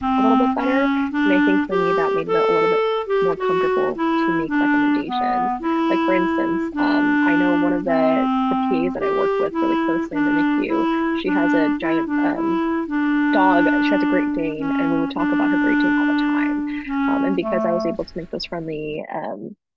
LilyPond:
\new Staff \with { instrumentName = "clarinet" } { \time 4/4 \tempo 4 = 107 c'4 cis'4 d'4 g'4 | a'4. g'8 fis'4 e'4 | d'4 b4 e'2 | d'2 c'2 |
g'4 e'4 d'4 e'4 | d'4 e'8 d'8 e'4 d'4~ | d'2 cis'4 d'4~ | d'2 cis'4 a4 | }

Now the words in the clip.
a little bit better. And I think for me, that made it a little bit more comfortable to make recommendations. Like for instance, um, I know one of the the PAs that I work with really closely in the NICU, she has a giant um, dog. She has a Great Dane, and we would talk about her Great Dane all the time. Um, and because I was able to make those friendly um,